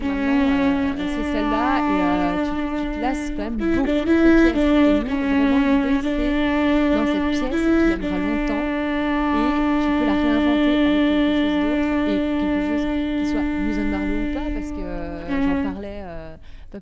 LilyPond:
\new Staff \with { instrumentName = "viola" } { \time 4/4 \tempo 4 = 122 cis'2 d'2~ | d'2.~ d'16 e'8 d'16~ | d'16 e'4 d'4 cis'4.~ cis'16~ | cis'16 d'2. e'8.~ |
e'16 d'2.~ d'8.~ | d'1~ | d'1~ | d'2. cis'4 | }